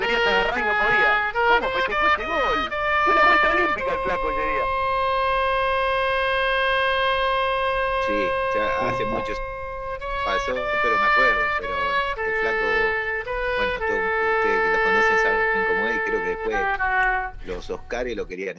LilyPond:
\new Staff \with { instrumentName = "oboe" } { \time 4/4 \tempo 4 = 111 ais'4 gis'4. ais'8 c''8 d''8 | dis''4 d''2 c''4~ | c''1~ | c''1~ |
c''2~ c''8 cis''4 d''8~ | d''4. cis''4 a'4.~ | a'8 b'4 a'2~ a'8~ | a'2~ a'8 g'8 fis'4 | }